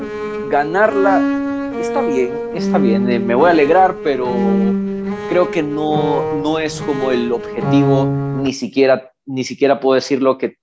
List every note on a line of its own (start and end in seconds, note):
0.00 0.85 G#3
0.87 1.71 C#4
1.71 2.55 A#3
2.55 3.39 G3
3.42 4.27 G#3
4.27 5.10 G3
5.10 5.94 G#3
5.94 6.79 D#3
6.79 7.62 G#3
7.62 8.47 C#3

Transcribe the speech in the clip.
ganarla está bien, está bien, eh, me voy a alegrar, pero creo que no, no es como el objetivo, ni siquiera, ni siquiera puedo decirlo que